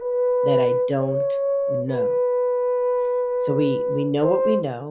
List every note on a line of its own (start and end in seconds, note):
0.00 0.93 B4
0.96 1.88 C#5
1.88 4.20 B4
4.20 4.64 C5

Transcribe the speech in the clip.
that I don't know. So we we know what we know,